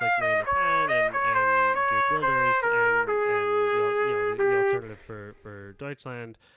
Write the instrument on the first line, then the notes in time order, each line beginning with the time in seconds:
trumpet
0.00 F5
0.21 D#5
0.45 C#5
0.87 D#5
1.12 C#5
1.34 C5
1.74 C#5
2.22 C5
2.62 A#4
3.07 G#4
4.38 G4